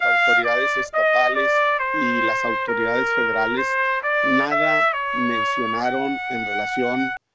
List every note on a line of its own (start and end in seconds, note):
0.00 0.43 F5
0.43 0.88 D5
0.93 1.34 D#5
1.34 1.79 D5
1.79 2.67 C5
2.67 3.57 A#4
3.57 4.01 C5
4.02 4.47 D5
4.50 4.93 E5
4.93 5.82 C#5
5.84 7.17 F#5